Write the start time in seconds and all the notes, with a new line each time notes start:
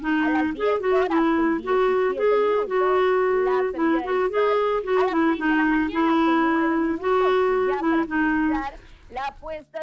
0.00 D#4
0.56 G#4
0.80 F#4
1.07 E4
1.63 F#4
2.15 G#4
2.67 F#4
3.74 E4
4.03 F#4
4.30 G#4
4.83 F#4
5.09 E4
5.36 D#4
5.91 E4
6.99 F#4
7.78 E4
8.06 D#4